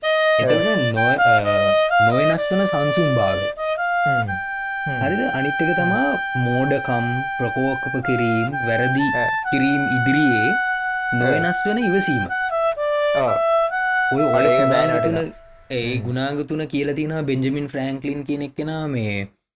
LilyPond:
\new Staff \with { instrumentName = "clarinet" } { \time 4/4 \tempo 4 = 127 dis''4 d''4 g''8 f''8 dis''4 | f''8 dis''8 d''2~ d''8 dis''8 | f''4 g''2.~ | g''1~ |
g''4 f''4 g''4 a''4 | fis''1~ | fis''4 g''4 fis''8 e''8 d''4 | e''4 fis''4 e''2 | }